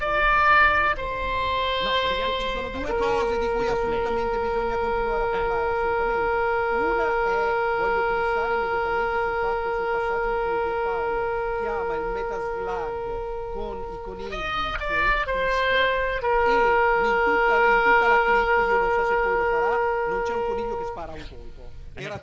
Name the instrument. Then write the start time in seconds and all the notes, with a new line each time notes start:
oboe
0.00 D5
0.97 C5
2.88 A#4
14.30 D#5
14.79 D5
15.26 C5
16.22 A#4